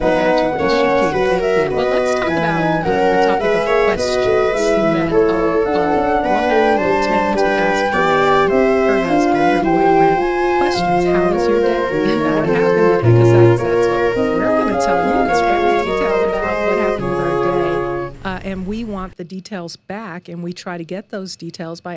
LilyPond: <<
  \new Staff \with { instrumentName = "flute" } { \time 4/4 \tempo 4 = 106 fis''2~ fis''8 e''8 dis''4 | gis''4 fis''4 e''4 dis''4 | e''4 cis''4 fis''4. g''8 | a''4 g''2 e''4 |
f''4 g''4 gis''4 f''8 dis''8 | cis''8 c''8 cis''4 c''4 ais'4 | cis''4 dis''4 f''2 | dis''2 cis''2 | }
  \new Staff \with { instrumentName = "viola" } { \time 4/4 b'4 cis''4 b'8 ais'8 b'4~ | b'4 ais'4 b'8 cis''8 b'4~ | b'4 a'2 b'4 | c''4 b'4 d''4 c''4~ |
c''8 b'8 c''2. | ais'2 a'4 f'4 | ais'4. gis'4. cis''4~ | cis''8 c''16 ais'16 c''4 gis'2 | }
  \new Staff \with { instrumentName = "horn" } { \time 4/4 dis'4 cis'4 fis'2 | e'8 dis'8 cis'4 gis'4 fis'4 | e'2 d'2~ | d'2 g'2 |
f'4 g'4 f'2~ | f'4 fis'8 dis'8 c'8 f'8 cis'4 | f'4 dis'4 cis'8 dis'8 f'4 | ais'4 gis'8 fis'8 f'2 | }
  \new Staff \with { instrumentName = "tuba" } { \time 4/4 b4 ais4 fis4 b4 | e4 fis4 gis8 ais8 b8 a8 | gis8 e8 a4 d'8 cis'8 b8 a8 | g8 fis8 g4 b4 c'4 |
d'4 e'4 f'4 f4 | ais4 dis4 f4 ais,4 | ais4 c'4 cis'8 c'8 ais8 gis8 | fis4 gis4 cis2 | }
>>